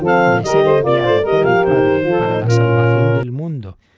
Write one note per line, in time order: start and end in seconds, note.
0.00 0.40 F3
0.00 0.43 C4
0.00 0.42 A4
0.06 0.42 F5
0.42 0.63 G3
0.42 0.82 G4
0.42 0.64 A#4
0.42 0.83 D#5
0.64 0.83 A3
0.64 0.83 C5
0.82 1.03 A#3
0.82 1.22 F4
0.82 1.03 D5
0.82 1.25 D5
1.03 1.25 A3
1.03 1.21 C5
1.21 1.43 G3
1.21 2.03 G4
1.21 2.01 A#4
1.21 1.44 D#5
1.43 1.63 F3
1.43 1.64 F5
1.64 2.06 D#3
1.64 2.44 C5
2.03 2.42 F3
2.03 2.23 F4
2.03 2.43 A4
2.24 2.44 D#4
2.42 3.23 A#2
2.42 3.23 C#4
2.42 3.23 F4
2.42 3.23 A#4